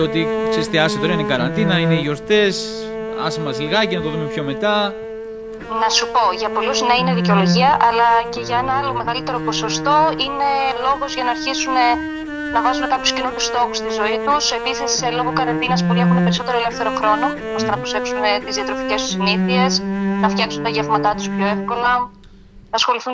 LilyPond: \new Staff \with { instrumentName = "cello" } { \time 4/4 \tempo 4 = 88 a4 gis4 e4 a4~ | a1~ | a16 ais4 a4 f4 ais8.~ | ais16 ais,4 dis4.~ dis16 ais4 |
dis'2 d'4 c'8 ais8 | a4 ais4 dis4 f4 | ais8 c'8 d'8 a8 b4 c'4 | fis4 g4 d4 g4 | }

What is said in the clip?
ότι ξέρεις τι, άσε τώρα είναι η καραντίνα, είναι οι γιορτές. Άσε μας λιγάκι να το δούμε πιο μετά. να σου πω, για πολλούς ναι είναι δικαιολογία, αλλά και για ένα άλλο μεγαλύτερο ποσοστό είναι λόγος για να αρχίσουν ε, να βάζουν κάποιους καινούριους στόχους στη ζωή τους. Επίσης, λόγω καραντίνας, πολλοί έχουν περισσότερο ελεύθερο χρόνο, ώστε να προσέξουν τις διατροφικές τους συνήθειες, να φτιάξουν τα γεύματά τους πιο εύκολα, να ασχοληθούν